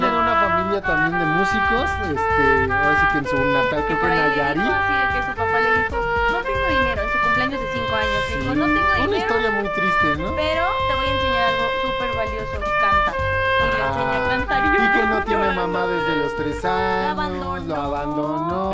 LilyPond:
\new Staff \with { instrumentName = "oboe" } { \time 4/4 \tempo 4 = 112 e'4. fis'8 g'2 | a'4 g'4 b'4 a'4~ | a'8 g'4. a'4 ais'4 | c''4 d''4 c''2 |
d''4 a'4 d''4 c''4~ | c''2.~ c''8 d''8~ | d''8 c''4. b'4 g'4~ | g'8 a'8 ais'2 a'4 | }